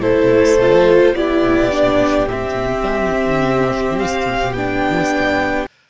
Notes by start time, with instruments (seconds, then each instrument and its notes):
0.00 cello A3, viola E4, violin A4 C5
0.60 viola F4
1.13 cello B3, viola E4, violin G4 D5
1.71 viola D4
2.29 viola C4, cello C4, violin E5
3.98 violin F5
4.53 cello B3, viola D4, violin G5